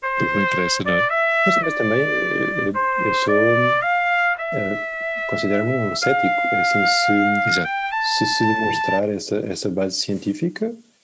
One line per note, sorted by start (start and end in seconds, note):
0.02 0.84 C5
0.85 1.10 D5
1.10 1.62 E5
1.62 2.71 D5
2.74 3.27 C5
3.27 3.82 D5
3.82 4.36 F5
4.38 6.01 E5
6.01 7.64 F5
7.64 7.91 G5
7.91 8.99 A5